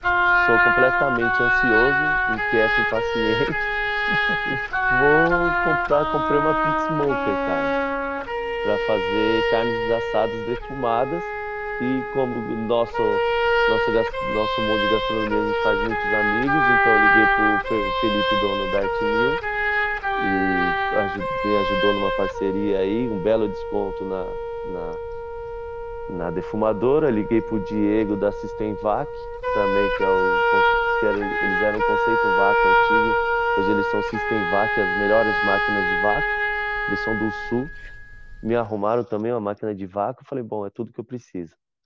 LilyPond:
\new Staff \with { instrumentName = "oboe" } { \time 4/4 \tempo 4 = 51 f'4 fis'4 gis'8 ais'8 gis'4 | fis'8 f'8 dis'4 cis'4 ais'4~ | ais'4 gis'2 ais'4 | c''4 ais'8 gis'8 g'4 c''4 |
ais'8 gis'8 g'4 c''4 ais'4~ | ais'1~ | ais'4 b'8 ais'4 gis'8 ais'4~ | ais'4 gis'2. | }